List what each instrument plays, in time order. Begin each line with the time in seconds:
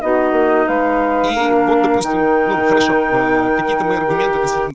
0.00 bassoon B3, clarinet D#4, saxophone F#4, flute D#5
0.31 bassoon A#3
0.65 bassoon G#3, saxophone B4, flute F5
1.34 bassoon A#3, clarinet D4, saxophone A#4
2.03 bassoon D#3, clarinet D#4, flute G5
4.06 clarinet G4